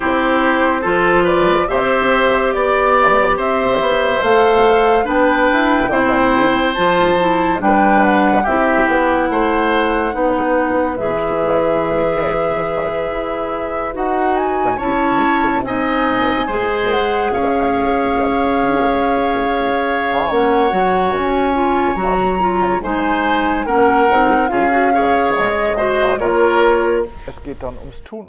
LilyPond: <<
  \new Staff \with { instrumentName = "flute" } { \time 4/4 \tempo 4 = 71 c''4. d''8 e''4 d''4 | e''4 f''4 g''2 | a''4 g''8 fis''8 e''8 fis''4.~ | fis''4 e''2.~ |
e''8 fis''8 gis''8 a''4 gis''4. | fis''8 f''2.~ f''8 | fis''4 gis''4 ais''4 gis''4 | fis''4 f''4 dis''4 cis''4 | }
  \new Staff \with { instrumentName = "oboe" } { \time 4/4 g'4 a'8 b'8 c''4 d''4 | c''2 b'4 c''4~ | c''4 b'4 g'4 c''4 | b'1~ |
b'4. cis''4 dis''4 c''8~ | c''8 cis''2.~ cis''8~ | cis''2. c''4 | ais'4 gis'8 cis''4 c''8 ais'4 | }
  \new Staff \with { instrumentName = "clarinet" } { \time 4/4 e'4 f'4 g'2~ | g'4 a'4 d'4 e'4 | f'8 e'8 d'4 e'2 | dis'4 gis'2.~ |
gis'8 fis'4 e'4 dis'4 gis'8~ | gis'1 | cis'8 fis'4 f'8 fis'8 f'8 dis'4 | cis'8 dis'8 f'16 fis'16 gis'4 fis'8 f'4 | }
  \new Staff \with { instrumentName = "bassoon" } { \time 4/4 c'4 f4 c'4 b4 | c'8 b8 a4 b8 e'8 c'4 | f4 g4 c'8 b8 a4 | b4 e2~ e8 e'8~ |
e'8 dis'4 cis'4 c'4 gis8~ | gis8 cis'2.~ cis'8 | ais8 fis8 cis'4 fis4 gis4 | ais8 c'8 cis'4 gis4 ais4 | }
>>